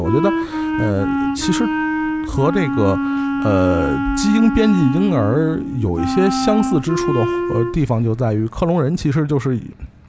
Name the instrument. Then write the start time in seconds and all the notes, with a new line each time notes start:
clarinet
0.00 E4
0.47 D#4
0.92 C#4
1.37 D#4
2.31 C#4
5.93 C4
6.85 F4